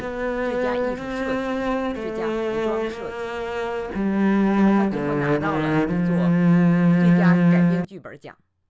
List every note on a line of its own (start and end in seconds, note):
0.00 0.97 B3
0.97 1.95 C4
1.95 2.91 A3
2.91 3.89 A#3
3.94 4.91 G3
4.91 5.41 D3
5.41 5.88 D#3
5.88 7.85 F3